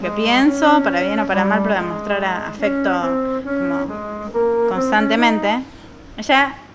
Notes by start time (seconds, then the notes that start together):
0.00 G#3
0.44 C#4
1.31 G3
1.73 G#3
2.58 C#4
2.99 C4
3.44 C#4
3.87 G#3
4.32 A#3
4.74 C4
4.95 C#4
5.16 D#4